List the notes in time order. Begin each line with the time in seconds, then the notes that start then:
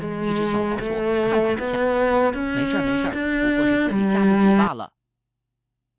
0.00 G#3
0.79 A3
1.59 B3
2.33 C#4
3.13 D4
3.90 G3